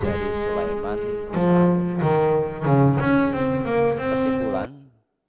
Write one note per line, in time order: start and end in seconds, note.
0.02 1.34 G#3
1.34 2.01 F3
2.01 2.65 D#3
2.65 2.98 C#3
3.00 3.32 C#4
3.32 3.65 C4
3.65 3.98 A#3
3.98 4.65 C4